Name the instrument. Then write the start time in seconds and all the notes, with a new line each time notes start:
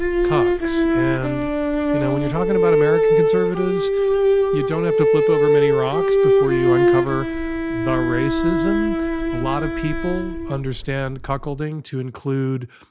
viola
0.00 F4
0.59 E4
1.22 D4
2.34 A4
3.54 G4
4.72 A4
5.91 G4
6.47 F4
7.07 E4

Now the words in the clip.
cucks. And, you know, when you're talking about American conservatives, you don't have to flip over many rocks before you uncover the racism. A lot of people understand cuckolding to include